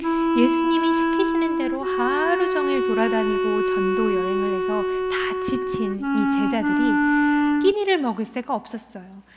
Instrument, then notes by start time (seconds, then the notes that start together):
clarinet
0.00 E4
1.79 F#4
5.98 C#4
6.58 D4